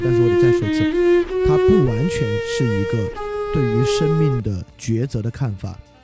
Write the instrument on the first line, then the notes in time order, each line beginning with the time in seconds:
viola
0.00 F4
0.61 D#4
0.92 F4
1.29 F#4
1.87 A#4
3.15 G#4